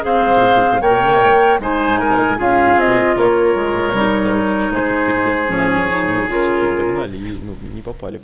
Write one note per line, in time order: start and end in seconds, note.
0.00 0.81 C4
0.00 0.78 G#4
0.00 0.81 C5
0.00 0.81 F5
0.81 1.59 A#3
0.81 1.59 A#4
0.81 1.59 C#5
0.81 1.59 G5
1.59 2.37 G#3
1.59 2.37 D#4
1.59 1.99 C5
1.59 2.40 G#5
1.99 2.37 A#4
2.37 2.75 C#4
2.37 3.93 F4
2.37 3.15 G#4
2.37 2.79 F5
2.75 3.14 C4
2.75 3.18 D#5
3.16 3.55 A#3
3.16 4.73 A#4
3.16 4.74 C#5
3.55 3.93 G#3
3.93 4.70 G3
3.93 5.47 D#4
4.70 5.48 G#3
4.70 7.07 G#4
4.70 5.50 C5
5.47 6.26 F3
5.47 5.86 C#4
5.47 6.28 C#5
5.89 6.28 D#4
6.27 7.05 C#3
6.27 7.06 F4
6.27 7.09 A#4